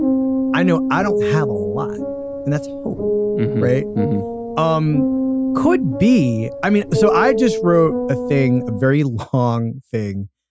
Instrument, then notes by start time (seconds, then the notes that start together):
tuba
0.00 C4
1.00 G#3
1.98 C#4
2.97 G#3
3.96 A#3
4.93 C4
5.90 C#4
6.93 A3
7.89 B3